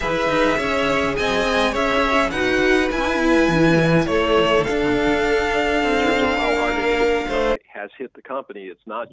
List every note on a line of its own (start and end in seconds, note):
0.00 0.28 E4
0.00 2.31 G#4
0.00 0.57 B4
0.00 1.16 E5
0.28 0.57 D#4
0.57 1.16 C#4
0.57 1.15 C#5
1.16 1.74 C4
1.16 1.71 D#5
1.16 1.74 G#5
1.71 2.31 C#4
1.71 2.30 C#5
1.71 2.30 E5
2.30 2.90 D#4
2.30 2.91 F#4
2.30 4.06 B4
2.30 2.88 F#5
2.91 3.48 E4
2.91 4.67 E4
2.91 4.06 G#5
3.48 4.06 E3
4.06 4.65 A3
4.06 6.40 A4
4.06 4.64 C#5
4.64 7.56 D4
4.64 7.55 F5
4.70 5.83 D4
5.83 6.38 C4
6.38 7.25 A#3
6.38 7.27 A#4
7.28 7.56 A3
7.28 7.56 C5